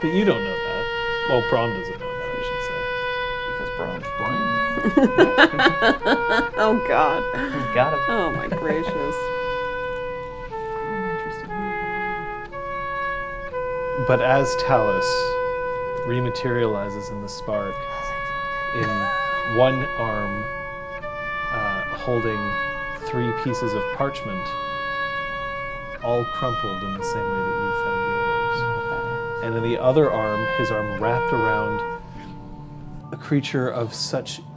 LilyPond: \new Staff \with { instrumentName = "oboe" } { \time 4/4 \tempo 4 = 60 ais'2 b'2 | cis''4 b'8 cis''8 ais'8 b'4 cis''8~ | cis''8 b'2 a'4 gis'8~ | gis'8 cis''4 b'2~ b'8~ |
b'4. cis''2~ cis''8~ | cis''4 d''4 cis''4 a'8 b'8 | cis''2 dis''4 ais'4~ | ais'2 c''4 ais'4 | }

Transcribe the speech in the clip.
But you don't know that. Well, Brom doesn't know that, I should say. Because Brom's blind now. oh god. You got him. Oh my gracious. You're still here. Hello. But as Talus rematerializes in the spark, Oh, in one arm uh, holding three pieces of parchment, all crumpled in the same way that you found yours. What a badass. And in the other arm, his arm wrapped around a creature of such